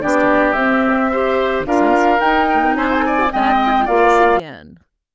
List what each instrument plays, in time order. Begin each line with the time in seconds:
0.00 bassoon B3, clarinet D4, oboe G4, flute D5
0.52 bassoon C4, clarinet C4, flute E5
1.11 clarinet G4, oboe C5
1.65 bassoon D4, clarinet F4, oboe A#4, flute F5
2.18 clarinet D#4, bassoon D#4, flute G5
2.75 bassoon C4, oboe C5, flute G#5
3.06 oboe D5
3.32 bassoon G#3, clarinet C4, oboe D#5, flute G5
3.84 bassoon A#3, clarinet F4, oboe D5, flute F5